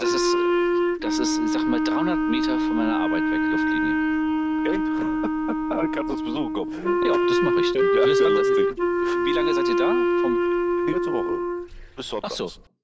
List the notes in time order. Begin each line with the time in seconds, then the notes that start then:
0.00 F4
0.98 D#4
6.83 F4
7.75 G4
8.77 F4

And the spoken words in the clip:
Das ist, das ist, ich sag mal, 300 Meter von meiner Arbeit weg, Luftlinie. Echt? Kannst du uns besuchen kommen? Ja, das mache ich dann. Ja, wie, wie lange seid ihr da? Vom die ganze Woche. Bis Sonntag. Ach so.